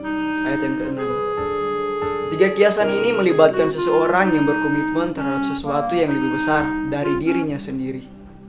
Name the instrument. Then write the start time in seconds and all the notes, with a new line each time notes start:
clarinet
0.00 D#4
0.95 G#4
2.79 A#4
3.26 G#4
3.50 F#4
3.74 F4
4.18 D#4
5.14 C#4
5.62 A#3
6.04 D#4
7.01 F4
7.22 C#4